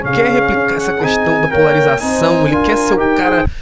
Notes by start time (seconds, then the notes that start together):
0.00 C#3 C#4 G#4 F5
0.53 C#4
0.79 F#5
1.02 C4 D#4 G#5
1.49 A#3 A#4 C#5 G5
1.99 C4 D#4 C5 G#5
2.48 D4 F4 A#4
2.97 D#4 G4 G5
3.22 G#4 C5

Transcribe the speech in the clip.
Ele quer replicar essa questão da polarização, ele quer ser o cara